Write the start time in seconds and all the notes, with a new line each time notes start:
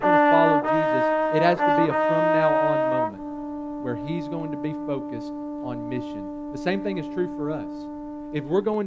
0.01 D4
0.63 D#4
1.57 D4
1.89 D#4
3.10 D4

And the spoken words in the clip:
going to follow Jesus, it has to be a from now on moment where he's going to be focused on mission. The same thing is true for us. If we're going